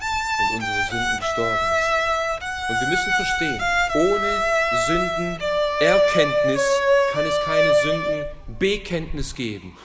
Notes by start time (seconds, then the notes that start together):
0.00 A5
0.60 G5
0.90 F#5
1.21 E5
2.40 F#5
3.59 F5
3.89 E5
5.40 D5
6.55 C#5
7.14 D5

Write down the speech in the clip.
und unsere Sünden gestorben ist. Und wir müssen verstehen, ohne Sündenerkenntnis kann es keine Sündenbekenntnis geben.